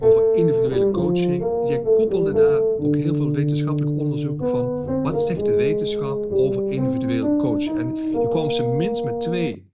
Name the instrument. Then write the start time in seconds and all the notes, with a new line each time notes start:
tuba
0.01 A3
0.71 G3
0.95 F3
1.40 A#3
1.84 A3
2.09 G3
2.33 A3
2.78 D3
4.40 B3
4.87 C4
5.12 A#3
5.37 G#3
6.30 G3
6.77 C4
7.22 D4
7.66 D#4
8.14 A#3